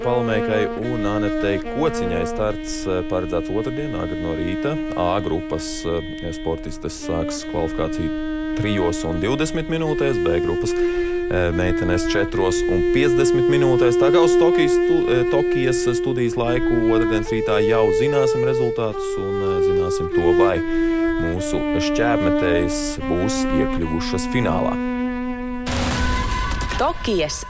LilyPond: \new Staff \with { instrumentName = "viola" } { \time 4/4 \tempo 4 = 73 ais4 dis'4 ais4 dis'4~ | dis'1~ | dis'8 d'8 dis'2. | f'2 e'4 f'4~ |
f'1 | e'4 a'2 g'4~ | g'8 f'8 e'4 d'2 | c'4 b2. | }